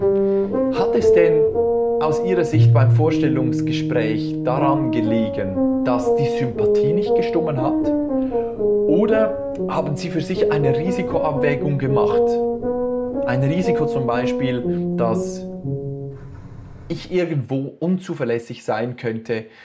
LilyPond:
\new Staff \with { instrumentName = "tuba" } { \time 4/4 \tempo 4 = 119 g4 c'8 ais8 a4 ais4~ | ais4 ais,4 dis2~ | dis4 dis'4 cis'4 c'4 | ais4 gis4 ais4 dis'8 d'8 |
c'8 ais8 gis4 cis'4 fis4~ | fis8 gis8 ais8 b8 cis'8 b8 fis8 gis8 | ais4 b4 cis'4 ais4 | b4 f4 fis4 cis4 | }